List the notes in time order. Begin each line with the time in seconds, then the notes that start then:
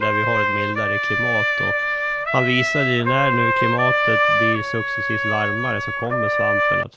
0.00 C5
0.75 D5
2.25 E5
3.05 C5
3.78 D5
4.54 C#5
6.10 D5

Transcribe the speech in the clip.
där vi har ett mildare klimat. Och han visade ju när nu klimatet blir successivt varmare så kommer svampen att